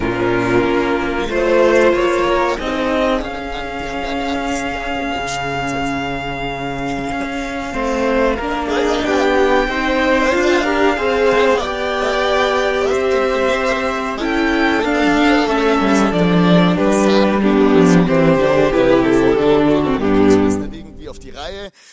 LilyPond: <<
  \new Staff \with { instrumentName = "violin" } { \time 4/4 \tempo 4 = 93 ais'2 c''4 cis''4 | dis''4 f''2.~ | f''1~ | f''2 g''2 |
f''2 g''2 | e''2 g''4 f''4 | e''4 d''4 b'4 g'4 | c''4 b'8 a'4. g'4 | }
  \new Staff \with { instrumentName = "violin" } { \time 4/4 f'2 c''4. ais'8 | gis'1~ | gis'1 | c''4 ais'8 gis'8 g'4 c''4~ |
c''8 ais'8 c''4 d''2 | c''2 a'2~ | a'2 g'4 d'4 | g'2~ g'8 fis'8 d'4 | }
  \new Staff \with { instrumentName = "viola" } { \time 4/4 cis'2 f'2 | dis'4 cis'2.~ | cis'1 | c'4 d'2 dis'4 |
f'8 g'8 gis'4 g'2~ | g'2 e'4 d'4 | cis'4 d'2 b4 | c'8 d'8 e'4 d'8. c'16 b4 | }
  \new Staff \with { instrumentName = "cello" } { \time 4/4 ais,4 ais4 a4 ais4 | c'4 cis'2. | cis2. cis'4 | a4 ais4 b4 c'4 |
d'4 c'4 b2 | c'2 cis'4 d'4 | a8 g8 f4 g4. f8 | e8 d8 c4 d4 g,4 | }
>>